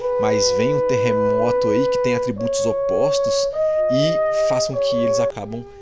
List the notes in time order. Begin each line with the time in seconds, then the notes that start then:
0.00 B4
2.36 C#5
3.53 D#5
4.72 C#5